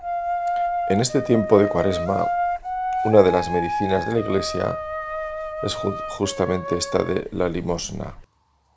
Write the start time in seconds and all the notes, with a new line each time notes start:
0.00 F5
1.04 D#5
2.05 F5
2.61 F#5
3.10 G#5
4.14 D#5
6.21 C#5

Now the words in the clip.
En este tiempo de cuaresma, una de las medicinas de la Iglesia es justamente esta de la limosna.